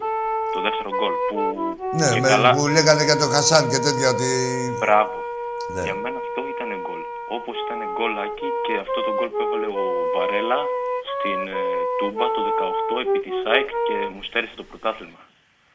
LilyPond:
\new Staff \with { instrumentName = "saxophone" } { \time 4/4 \tempo 4 = 136 a'2 b'4 a'8 e'8 | fis'2 ais'2~ | ais'1~ | ais'1~ |
ais'4 gis'2 ais'4 | c''4 gis'4 b'2~ | b'4 cis''4 b'4. a'8~ | a'4. g'8 fis'8 gis'8 ais'4 | }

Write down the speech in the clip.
Το δεύτερο γκολ που Ναι, και με, καλά... που λέγανε για τον Χασάν και τέτοια ότι... Μπράβο. Ναι. Για μένα αυτό ήταν γκολ. Όπως ήταν γκολ Άκη και αυτό το γκολ που έβαλε ο Βαρέλα στην ε, Τούμπα το 18 επί της ΑΕΚ και μου στέρισε το πρωτάθλημα.